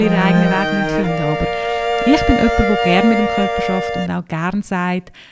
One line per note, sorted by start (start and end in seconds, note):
0.00 0.51 F3
0.00 4.07 A#4
0.00 1.03 D#5
0.00 1.03 G5
0.55 1.06 D#3
1.03 4.07 A#3
1.03 4.07 D5
1.03 4.07 F5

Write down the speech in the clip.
ihren eigenen Weg finden müssen. Aber ich bin jemand, der gerne mit dem Körper schafft und auch gerne sagt,